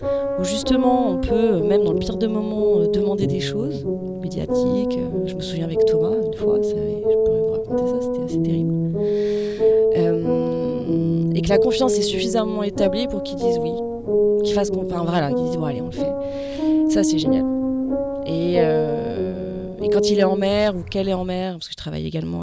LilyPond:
\new Staff \with { instrumentName = "tuba" } { \time 4/4 \tempo 4 = 94 cis'4 c'4 ais8 gis8 fis4 | gis4 cis4 fis4 b4 | fis4 a4 gis4 a4 | b4 e4 gis4 a4 |
b4 e4 a8 gis8 fis4 | cis'4 ais4 gis4 fis4 | b4 cis'4 dis'4 c'4 | cis'4 ais4 fis4 gis4 | }